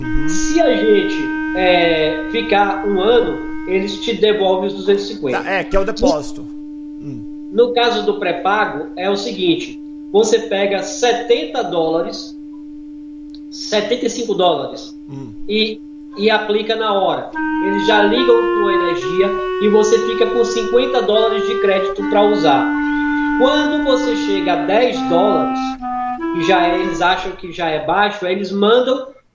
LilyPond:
\new Staff \with { instrumentName = "clarinet" } { \time 4/4 \tempo 4 = 71 dis'1~ | dis'4 d'2.~ | d'1~ | d'1~ |
d'1~ | d'8 dis'4 f'4 fis'4.~ | fis'4 g'4 d'2~ | d'4. c'4 b8 e'4 | }